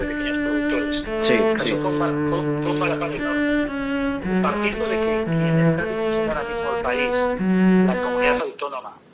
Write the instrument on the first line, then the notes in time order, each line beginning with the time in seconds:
cello
0.00 D4
1.05 A3
1.59 D3
3.18 D4
3.67 C#4
4.23 F#3
4.46 G#3
4.73 A3
5.26 E3
5.79 A3
6.32 A#3
6.84 B3
7.39 F#3
7.92 B3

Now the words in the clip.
de pequeños productores. Sí, sí. Fue, un, fue, enorme. Eh, partiendo de que quien está dirigiendo ahora mismo el país, la comunidad autónoma,